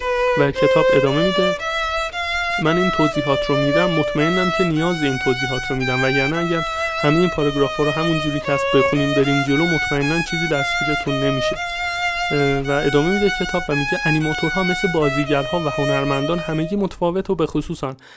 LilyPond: \new Staff \with { instrumentName = "violin" } { \time 4/4 \tempo 4 = 114 b'4 c''4 d''4 e''4 | f''4 e''4 d''2 | e''4 fis''2 g''4 | e''2 dis''2 |
cis''4 dis''8 f''8 fis''4 gis''8 fis''8 | f''4 dis''4 f''2 | fis''2 gis''4 fis''4~ | fis''8 e''8 dis''2. | }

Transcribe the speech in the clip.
و کتاب ادامه میده. من این توضیحات رو میدم مطمئنم که نیاز این توضیحات رو میدم. وگرنه اگر همه این پاراگراف ها رو همون جوری که هست بخونیم بریم جلو مطمئنا چیزی دستگیرتون نمیشه. و ادامه میده کتاب و میگه انیماتورها مثل بازیگرها و هنرمندان همگی متفاوت و به خصوصا